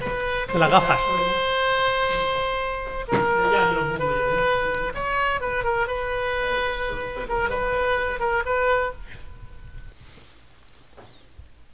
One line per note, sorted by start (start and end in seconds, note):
0.00 0.47 B4
0.47 3.05 C5
3.07 3.98 A#4
3.98 4.92 B4
4.94 5.40 C#5
5.40 5.63 B4
5.63 5.87 A#4
5.87 7.27 B4
7.28 7.49 A#4
7.49 8.19 B4
8.19 8.42 A#4
8.45 8.92 B4